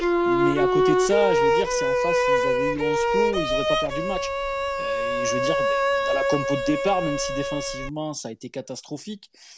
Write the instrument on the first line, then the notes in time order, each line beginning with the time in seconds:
violin
0.00 F4
0.55 F#4
1.10 A#4
1.64 B4
2.78 A#4
3.33 D#5
3.89 C#5